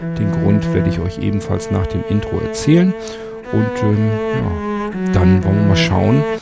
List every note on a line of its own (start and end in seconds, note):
0.00 0.98 E3
0.98 3.44 A3
3.44 3.93 B3
3.94 4.43 A3
4.43 4.92 G#3
4.93 5.41 F#3
5.41 5.91 E3
5.93 6.38 A3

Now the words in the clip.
Den Grund werde ich euch ebenfalls nach dem Intro erzählen. Und ähm, ja, dann wollen wir mal schauen,